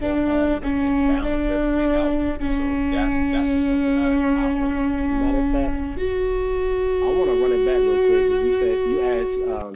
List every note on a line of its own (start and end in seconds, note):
0.00 0.60 D4
0.63 1.22 C#4
1.22 2.39 D4
2.39 5.97 C#4
5.97 9.57 F#4